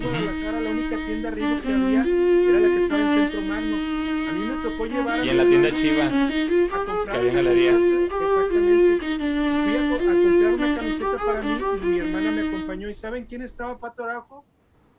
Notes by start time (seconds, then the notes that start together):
0.00 D#4
1.39 D4
1.64 C4
2.04 F4
2.89 D4
3.29 D#4
4.91 C#4
5.08 D#4
5.30 F4
5.70 D#4
6.10 C#4
6.29 D#4
6.48 F4
6.71 G4
6.87 G#4
7.11 F#4
7.29 F4
8.10 G4
8.49 F4
9.01 D#4
9.19 D4
9.99 F4
10.58 D4
10.80 D#4
11.00 G4
11.18 G#4
11.42 D4
11.59 G4
11.83 F4
11.99 D#4